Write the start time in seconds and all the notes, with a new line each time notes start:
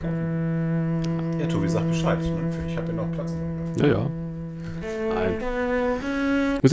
0.02 E3
4.81 A3
5.40 B3
6.01 C#4